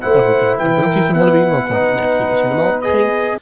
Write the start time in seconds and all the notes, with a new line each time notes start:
0.00 A3 E4 C5 F#5
0.57 E3 B4 G5
0.84 A#4
1.13 B3 B4 F#5
1.72 D#4
2.81 G#4 D#5